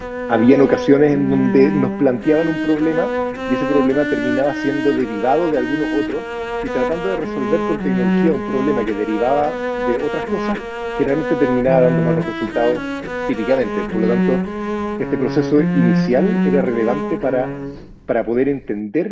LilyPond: \new Staff \with { instrumentName = "cello" } { \time 4/4 \tempo 4 = 108 b2 g2 | dis'4 b4 c'4 d'4 | dis'4 ais4 dis'4 ais4 | b8 ais8 gis4 fis4 gis4 |
ais4 b4 ais8 gis8 ais4 | b4 e4 e'8 dis'8 cis'8 b8 | ais8 gis8 fis4 gis4 cis4 | f4 fis4 gis4 cis4 | }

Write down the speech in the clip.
habían ocasiones en donde nos planteaban un problema y ese problema terminaba siendo derivado de algunos otros y tratando de resolver con tecnología un problema que derivaba de otras cosas, generalmente terminaba dando malos resultados típicamente. Por lo tanto, este proceso inicial era relevante para, para poder entender